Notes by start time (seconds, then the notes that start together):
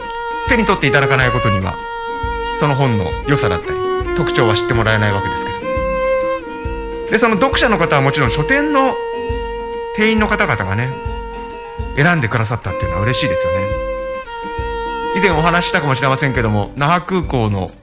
0.00 A#4
0.84 G#4
1.21 C#5
1.63 A#4
3.23 G#4
3.65 F#4
4.05 F4
4.85 A#4
5.61 C5
6.41 A#4
12.67 C5
14.24 A#4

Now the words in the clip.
手に取っていただかないことにはその本の良さだったり特徴は知ってもらえないわけですけどでその読者の方はもちろん書店の店員の方々がね選んでくださったっていうのは嬉しいですよね。以前お話したかもしれませんけども那覇空港の